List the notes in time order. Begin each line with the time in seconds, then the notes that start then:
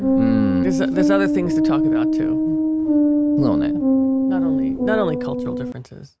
0.00 C4
0.94 D4
1.44 D#4
2.85 D4
3.79 C4
4.78 B3